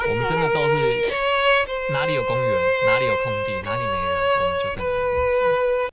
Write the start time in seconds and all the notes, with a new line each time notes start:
0.00 A#4
1.10 C#5
1.67 C5
3.64 C#5
4.78 B4